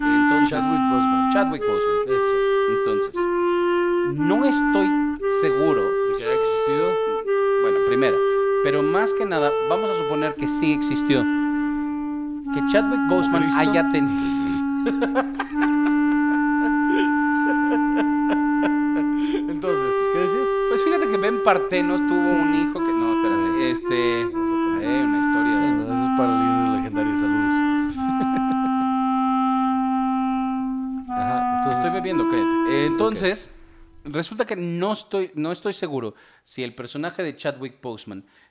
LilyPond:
\new Staff \with { instrumentName = "clarinet" } { \time 4/4 \tempo 4 = 58 d'8 c'4 gis'8 g'4 f'4 | d'4 g'4 a'4 g'4~ | g'4 a'4 d'2 | cis'2. d'4~ |
d'2. g'4~ | g'4 d'4 e'4 f'8 e'8 | d'4 c'4 d'4 c'4~ | c'2 b4 e'4 | }